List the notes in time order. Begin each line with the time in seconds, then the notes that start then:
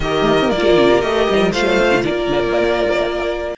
0.00 D#3 G4 A#4 D#5
0.50 A#3 F4 D5
1.01 A3 G4 D#5
1.29 G3
1.51 A3 F4 C5 F5
2.05 A#3 A#4 D5